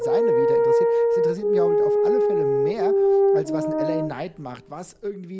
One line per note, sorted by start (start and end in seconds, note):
0.00 1.37 A#4
1.37 2.75 G#4
2.76 3.44 G4
3.44 4.13 D#4